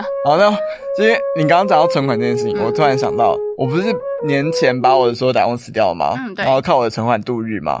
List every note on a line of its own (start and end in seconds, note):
0.00 0.35 C#5
0.35 0.75 D#5
0.78 1.58 C#5
1.59 1.97 C5
1.97 3.58 G#4
3.59 3.79 A#4
3.80 4.00 B4
4.00 4.18 C#5
4.18 4.38 A#4
4.41 4.79 B4
4.79 5.19 F#4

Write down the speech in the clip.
好，那今天你刚刚讲到存款这件事情，我突然想到，我不是年前把我的所有打工死掉了吗？嗯，对，然后靠我的存款度日吗？